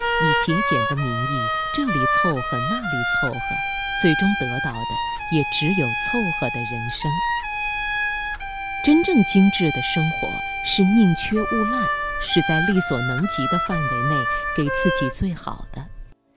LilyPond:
\new Staff \with { instrumentName = "oboe" } { \time 4/4 \tempo 4 = 127 ais'4 cis''4 dis''2 | d''4 dis''4 f''4 g''4~ | g''2 ais''4 gis''4~ | gis''2~ gis''8. ais''4 gis''16~ |
gis''4.~ gis''16 g''2~ g''16~ | g''1 | d''2 g''4 f''4 | e''4 d''2 c''4 | }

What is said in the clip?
以节俭的名义，这里凑合，那里凑合，最终得到的也只有凑合的人生。真正精致的生活是宁缺毋滥，是在力所能及的范围内给自己最好的。